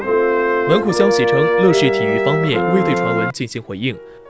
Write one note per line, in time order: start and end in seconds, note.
0.00 0.85 A3
0.00 0.85 C4
0.00 0.82 C5
0.07 1.71 F4
0.88 2.51 A#3
0.88 1.68 A#3
0.88 1.68 D5
1.68 2.50 G3
1.68 2.50 G4
1.68 2.50 E5
2.50 3.30 F3
2.50 3.30 C4
2.50 3.30 A4
2.50 3.30 F5